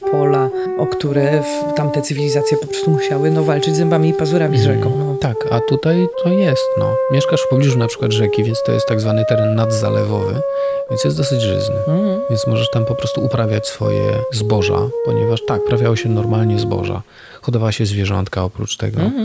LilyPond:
\new Staff \with { instrumentName = "horn" } { \time 4/4 \tempo 4 = 113 g'4 fis'4 d'2 | a'4 g'2.~ | g'2 a'4 ais'8 c''8~ | c''2~ c''8 ais'8 gis'4 |
cis''4 dis''4 cis''8 c''8 ais'8 cis''8~ | cis''8 c''8 cis''2.~ | cis''2 c''4 gis'4 | ais'4 gis'4 f'2 | }